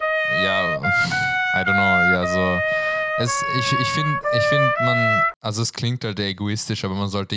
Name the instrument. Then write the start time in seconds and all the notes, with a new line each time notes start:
trumpet
0.00 D#5
0.82 F5
1.10 F#5
1.64 F5
2.21 D#5
3.26 C#5
4.23 D5
4.76 E5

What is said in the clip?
ja, I don't know, ja, so, es, ich, ich finde, ich find man, also es klingt halt egoistisch, aber man sollte